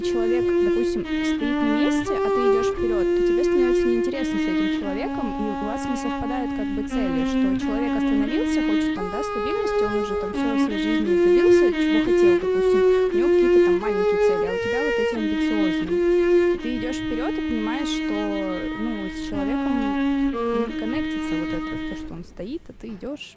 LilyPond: \new Staff \with { instrumentName = "viola" } { \time 4/4 \tempo 4 = 87 f'4. dis'8 d'4 g'4 | f'2 dis'4 cis'4~ | cis'2 c'4 cis'4 | dis'4 gis'2 cis'8 dis'8 |
f'4 dis'8 f'8 fis'4 f'4 | gis'4 ais'4 dis'4 f'4 | dis'1 | cis'4. ais8 dis'2 | }